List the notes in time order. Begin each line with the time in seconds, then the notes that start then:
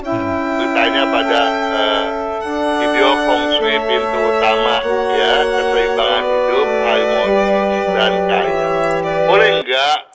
0.00 C#4 E4 E5 G5
1.22 A4
2.40 D4 D5 F#5
3.59 A3 C#5 E5
4.82 A#3 F#4 F#5
6.01 B3 B4 D5
6.62 A3
7.23 G3 G4
7.85 F#3
8.42 E3 C#5 E5
9.03 B4 D5